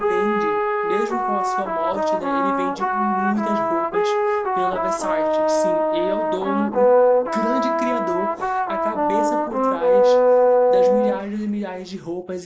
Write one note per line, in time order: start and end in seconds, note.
0.00 1.10 G#4
1.10 1.65 F#4
1.65 1.93 E4
1.94 2.21 D#4
2.21 2.77 C#4
2.79 3.35 F#4
3.36 3.92 E4
3.92 4.44 G#4
4.44 4.72 F#4
4.74 5.00 E4
5.00 6.40 D#4
6.44 6.72 C#4
6.73 7.25 B3
7.25 8.37 E4
8.40 8.68 F#4
8.68 8.95 E4
8.95 9.51 D4
9.52 9.79 C4
9.79 11.19 B3